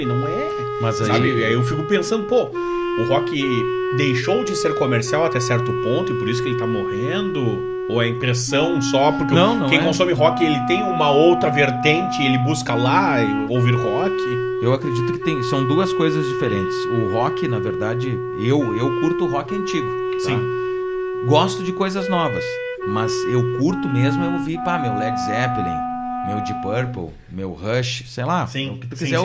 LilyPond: \new Staff \with { instrumentName = "clarinet" } { \time 4/4 \tempo 4 = 71 gis'2. f'4 | fis'4 gis'4 fis'2~ | fis'2 cis'2 | b2. cis'4 |
fis'4. f'8 fis'2~ | fis'2 f'4 fis'4~ | fis'2 b'4 fis'4 | cis'4 b2. | }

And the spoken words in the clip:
E não é. Mas aí, Sabe? E aí eu fico pensando, pô, o rock deixou de ser comercial até certo ponto e por isso que ele tá morrendo? Ou é impressão só? Porque Não, não quem é. consome rock, ele tem uma outra vertente, ele busca lá ouvir rock. Eu acredito que tem, são duas coisas diferentes. O rock, na verdade, eu eu curto o rock antigo. tá? Sim. Gosto de coisas novas, mas eu curto mesmo é ouvir, pá, meu Led Zeppelin, meu Deep Purple, meu Rush, sei lá, Sim, o que tu sim, quiser sim.